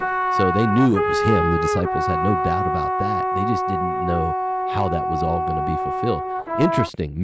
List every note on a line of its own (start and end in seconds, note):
0.00 0.91 F#4
0.95 1.83 G#4
1.83 6.45 F#4
6.46 6.89 E4